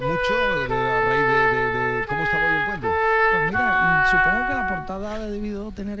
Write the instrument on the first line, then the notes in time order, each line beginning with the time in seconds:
oboe
0.00 B4
0.69 A4
2.07 G#4
2.82 A4
3.52 F#4